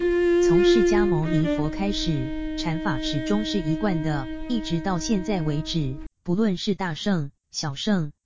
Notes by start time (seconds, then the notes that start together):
0.00 F4
1.23 D#4
1.43 D4
1.62 D#4